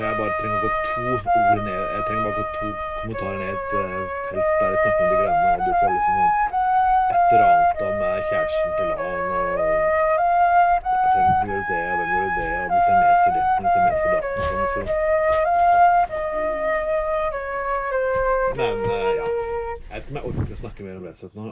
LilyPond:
\new Staff \with { instrumentName = "flute" } { \time 4/4 \tempo 4 = 97 dis''2 f''8 dis''4.~ | dis''4 cis''2 dis''4~ | dis''8 f''8 fis''16 f''16 gis''4 fis''4 f''8~ | f''8 dis''2 cis''4 dis''8~ |
dis''8 f''4 fis''4 gis''4.~ | gis''8 f''4 fis''8 f''8 dis''8 cis''4 | dis''4 f''4 dis''2 | cis''4 c''4 ais'2 | }